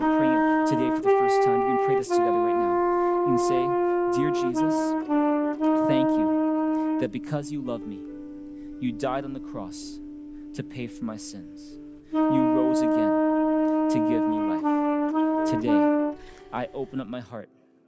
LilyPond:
\new Staff \with { instrumentName = "saxophone" } { \time 4/4 \tempo 4 = 119 dis'2 g'2 | f'1~ | f'4 dis'4 d'4 dis'4~ | dis'2 d'2~ |
d'1~ | d'1 | dis'1~ | dis'4 d'4 dis'4 d'4 | }